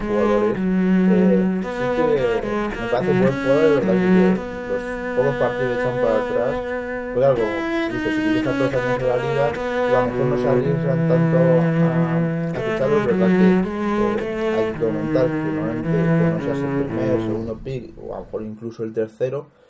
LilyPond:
\new Staff \with { instrumentName = "cello" } { \time 4/4 \tempo 4 = 110 gis4 fis2 b4 | ais8 gis8 ais8 fis8 cis'4 fis4 | b1~ | b4. e'4 dis'4 cis'8 |
b8 ais4 b4 b,4 e8~ | e2. a8 gis8 | fis4 gis4 a4 dis4~ | dis4 e4 cis4 a,4 | }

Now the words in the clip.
jugadores, eh, sí que me parece buen jugador, es verdad que, que los pocos partidos le echan para atrás, pero claro, como dice, si tiene que estar dos años en la liga, pero a lo mejor no se arriesgan tanto a, a ficharlo, es verdad que eh, hay que comentar que normalmente, como no seas el primer, segundo pick, o a lo mejor incluso el tercero,